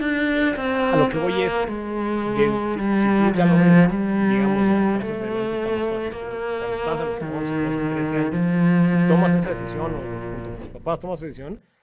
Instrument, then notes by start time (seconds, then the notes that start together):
cello
0.00 D4
0.56 C4
1.12 A#3
1.67 G#3
2.78 G3
3.34 F3
3.89 G3
5.01 A3
6.12 A#3
7.21 D#3
8.32 F3
9.47 A#2